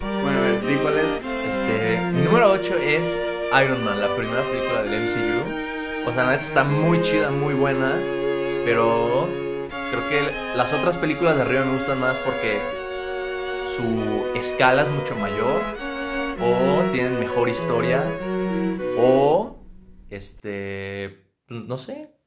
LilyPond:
<<
  \new Staff \with { instrumentName = "violin" } { \time 4/4 \tempo 4 = 99 d''4 dis''4 f''4. dis''8 | d''2. dis''4 | f''4 g''2 c''4 | cis''1 |
f''4 gis''4 f''2~ | f''4 fis''2 dis''4~ | dis''4 e''4 fis''4 e''4 | dis''8 cis''2~ cis''8 b'4 | }
  \new Staff \with { instrumentName = "violin" } { \time 4/4 ais'8 a'8 g'4 c''4 ais'8 a'8 | ais'2 d''4 c''4 | ais'2. gis'4~ | gis'1 |
cis''4 dis''4 cis''2~ | cis''2. b'4~ | b'2 cis''4 ais'4 | b'2 ais'4 fis'4 | }
  \new Staff \with { instrumentName = "viola" } { \time 4/4 g'8 f'8 dis'8 d'8 c'4 f'4~ | f'2 g'2 | f'4 dis'2. | f'1 |
gis'1~ | gis'4 fis'2.~ | fis'4 gis'4 cis'4 fis'4~ | fis'4 gis'4 fis'8 e'8 dis'4 | }
  \new Staff \with { instrumentName = "cello" } { \time 4/4 g4 c'8 ais8 a8 g8 f4 | ais2 b4 c'4 | d'4 dis'4 dis4 gis4 | cis1 |
cis'4 c'4 cis'2 | b4 ais2 b4 | ais4 gis4 ais4 fis4 | b4 e4 fis4 b,4 | }
>>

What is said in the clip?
Bueno, a ver, di cuál es. Este, mi número 8 es Iron Man, la primera película del MCU. O sea, la neta está muy chida, muy buena. Pero creo que las otras películas de arriba me gustan más porque su escala es mucho mayor. O tienen mejor historia. O, este, pues, no sé.